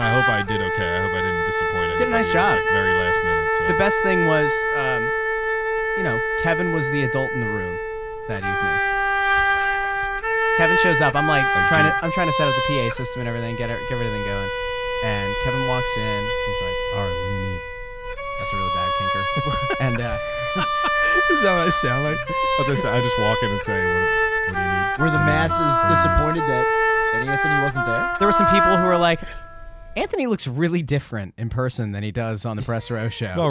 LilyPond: \new Staff \with { instrumentName = "oboe" } { \time 4/4 \tempo 4 = 66 g'8 a'2.~ a'8~ | a'1~ | a'4~ a'16 g'2 a'8.~ | a'16 g'4 c''4 b'4.~ b'16~ |
b'1 | cis''2 d''2~ | d''8 c''8 b'4 a'4 g'8 f'8 | e'4 a'4 g'8 f'8 e'4 | }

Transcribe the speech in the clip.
I hope I did okay. I hope I didn't disappoint anybody. Did a nice It was, job. like very last minute. So The best thing was, um, you know, Kevin was the adult in the room that evening. Kevin shows up. I'm like, Like trying Gene- to, I'm trying to set up the PA system and everything, get get everything going. And Kevin walks in. He's like, "All right, what do you need?" That's a really bad kinker. and uh, is that what I sound like? As I said, I just walk in and say, "What? What do you need?" Were the What do you need? masses What do you need?" disappointed that that Anthony wasn't there? there were some people who were like, "Anthony looks really different in person than he does on the press row show." Well,